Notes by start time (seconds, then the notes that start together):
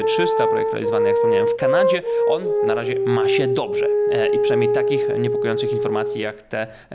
0.00 A4
0.82 A#4
1.59 C5
2.02 A#4
2.41 G#4
2.82 G4
3.62 G#4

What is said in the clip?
300, projekt realizowany, jak wspomniałem, w Kanadzie. On na razie ma się dobrze i przynajmniej takich niepokojących informacji jak te,